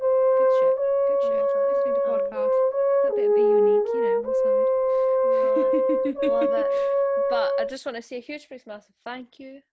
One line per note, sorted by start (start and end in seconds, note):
0.00 0.77 C5
0.77 2.30 C#5
2.33 2.71 C5
2.71 3.09 C#5
3.09 3.85 G#4
3.85 4.23 A#4
4.24 6.15 C5
6.15 7.69 C#5